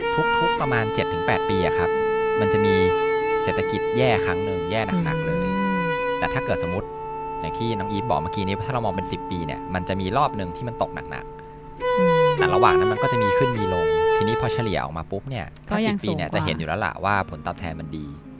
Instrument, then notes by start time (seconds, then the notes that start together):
violin
0.00 A#4
0.62 A4
5.04 B4
6.79 A4
11.80 B4
12.38 F#4
12.96 B4
13.56 A4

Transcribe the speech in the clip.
ทุกๆประมาณ 7-8 ปีอะครับ มันจะมีเศรษฐกิจแย่ครั้งหนึ่งแย่หนัก ๆ เลย อืมแต่ถ้าเกิดสมมติ อย่างที่น้องอีฟบอกเมื่อกี้นี้ถ้าเรามองเป็น 10 ปีเนี่ยมันจะมีรอบหนึ่งที่มันตกหนัก อืม ๆแต่ระหว่างนั้นมันก็จะมีขึ้นมีลง ทีนี้พอเฉลี่ยออกมาปุ๊บเนี่ยถ้าก็ยัง10ปีเนี่ยสูงกว่า จะเห็นอยู่แล้วล่ะว่าผลตอบแทนมันดี